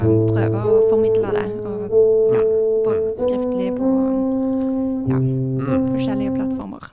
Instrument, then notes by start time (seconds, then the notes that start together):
tuba
0.00 A2
0.61 A3
1.27 G#3
1.90 A3
3.18 B3
3.79 C4
5.06 C3
5.66 C4